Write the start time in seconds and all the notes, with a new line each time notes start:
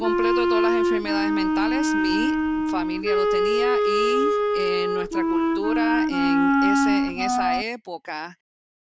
0.00 F4
1.02 D#4
3.02 G#4
5.11 E4
5.59 D#4
6.09 C#4
7.14 B3